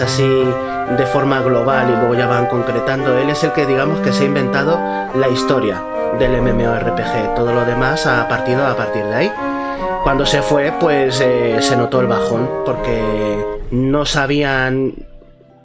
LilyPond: <<
  \new Staff \with { instrumentName = "flute" } { \time 4/4 \tempo 4 = 141 e''4. f''8 g''4 e''4 | f''4 g''4 e''4 d''4~ | d''2. g''4 | dis''2.~ dis''8 f''8~ |
f''4. g''2~ g''8~ | g''8 gis''2~ gis''8 ais''4 | gis''4 fis''4 dis''4 f''4 | dis''4 cis''4 c''2 | }
  \new Staff \with { instrumentName = "horn" } { \time 4/4 c''2 d''4 c''4~ | c''4 d''4 c''4 a'4 | b'1 | g'4. c''2~ c''8~ |
c''8 ais'2. c''8~ | c''2 cis''2 | c''4 ais'4 gis'2 | ais'4 g'4 gis'2 | }
  \new Staff \with { instrumentName = "trombone" } { \time 4/4 g'1 | a'4 g'2 fis'4~ | fis'4 g'2 d'4 | c'4. dis'2~ dis'8 |
c'8 d'4 dis'2~ dis'8~ | dis'2 f'4 fis'8 f'8 | dis'4 cis'4 dis'4 cis'4 | ais4 dis'2. | }
  \new Staff \with { instrumentName = "double bass" } { \time 4/4 c4 c'4 b4 c'4 | a4 b4 c'4 d'4 | b4 g2. | c'2 ais8 gis8 g8 gis8 |
f8 ais4 dis'4. d'8 c'8 | gis2 cis'4 fis4 | gis4 ais4 c'4 cis'4 | g4 dis4 gis2 | }
>>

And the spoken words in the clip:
así de forma global y luego ya van concretando. Él es el que, digamos, que se ha inventado la historia del MMORPG. Todo lo demás ha partido a partir de ahí. Cuando se fue, pues eh, se notó el bajón porque no sabían